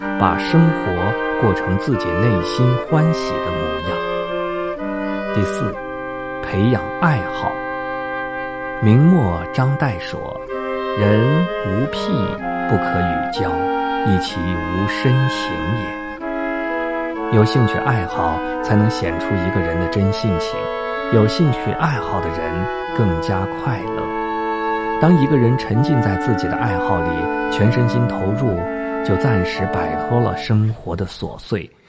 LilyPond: <<
  \new Staff \with { instrumentName = "flute" } { \time 4/4 \tempo 4 = 63 ais'4 c''4 d''4 dis''4 | d''4 dis''4 c''2~ | c''2. dis''4~ | dis''4 f''4 g''4 gis''4~ |
gis''4 e''4 fis''2 | e''2~ e''8 fis''8 gis''4~ | gis''4 a''2 fis''4~ | fis''4 e''2 fis''4 | }
  \new Staff \with { instrumentName = "oboe" } { \time 4/4 g'2 a'8 b'8 c''4~ | c''4 b'4 g'2~ | g'2. c''4~ | c''8 ais'8 gis'4 ais'4 c''4~ |
c''4 gis'4 cis''4 b'8 a'8 | gis'4 cis''2 b'4~ | b'4 cis''2 a'4 | b'2 a'2 | }
  \new Staff \with { instrumentName = "clarinet" } { \time 4/4 d'4 dis'4 f'4 g'4 | gis'8 f'8 d'8 g'8 dis'2~ | dis'2. g'4 | gis'4 c'4 cis'4 dis'4~ |
dis'4 e'2 dis'4 | e'4 a'2 gis'8 fis'8 | e'2. d'4~ | d'2 cis'4 a4 | }
  \new Staff \with { instrumentName = "bassoon" } { \time 4/4 g8 f8 dis4 d4 c4 | f4 g4 c2~ | c2. c'8 ais8 | gis8 g8 f4 ais4 gis4~ |
gis4 cis'8 b8 a4 b4 | cis'8 b8 a8 b8 cis'8 dis'8 e'4 | e4 a2 d'8 cis'8 | b8 a8 g4 a4 d4 | }
>>